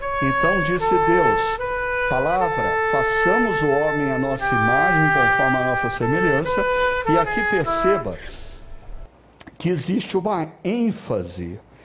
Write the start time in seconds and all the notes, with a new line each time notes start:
0.00 C#5
0.80 A4
1.59 B4
2.39 A4
4.39 G4
6.00 A4
6.44 B4
7.04 A4
7.25 G#4
7.64 E4